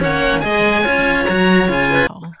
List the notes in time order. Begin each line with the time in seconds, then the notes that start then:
0.00 A#3 C#4 C#5 F#5
0.39 G#3 G#4 D#5 G#5
0.84 C#4 F4 C#5
1.25 F#3 F#4 A#5
1.68 C#3 F4 G#5
1.91 B4